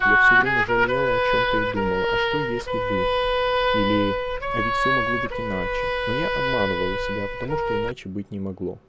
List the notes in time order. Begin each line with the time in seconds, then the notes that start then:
0.00 F#4
0.44 G#4
0.68 A#4
0.87 B4
1.75 A#4
2.66 B4
4.40 C#5
5.30 B4
7.48 A#4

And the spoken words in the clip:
Я все время жалела о чем-то и думала, а что если бы? Или а ведь все могло быть иначе. Но я обманывала себя, потому что иначе быть не могло.